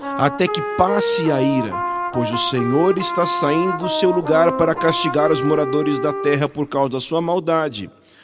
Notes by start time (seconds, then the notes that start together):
0.00 C#4
0.46 G#4
0.86 A#4
1.26 D#4
1.71 F4
2.13 D#4
2.32 F4
2.56 G4
2.99 F4
3.80 D#4
4.25 D4
4.31 C4
4.76 F4
5.17 G4